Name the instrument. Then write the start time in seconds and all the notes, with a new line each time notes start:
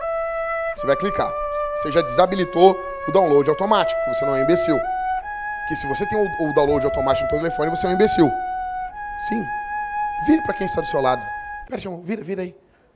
flute
0.00 E5
0.76 D5
2.26 C#5
3.72 E5
4.83 F#5
5.21 G#5
6.68 E5
7.45 F#5
8.90 G#5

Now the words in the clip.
Você vai clicar. Você já desabilitou o download automático, você não é um imbecil. Porque se você tem o, download automático no seu telefone, você é um imbecil. Sim. Vire para quem está do seu lado. Aperta a mão, vira, vira aí.